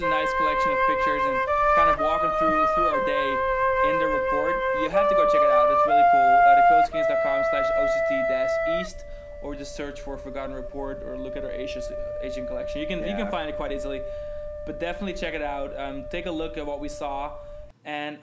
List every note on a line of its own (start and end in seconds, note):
0.01 1.47 C5
1.47 1.96 D5
1.97 2.92 D#5
2.92 4.89 C5
4.92 5.87 D5
5.87 6.86 F5
6.91 8.85 E5
8.85 17.70 D5